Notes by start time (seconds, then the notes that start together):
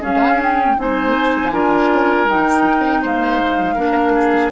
0.00 C#4 G#4 F5
0.42 G5
0.78 C4 D#4 C5 G#5
1.52 D4 F4 A#4
2.27 D#4 G5
3.01 G#3 C5 F5
3.74 A#3 D4 A#4
4.14 G#4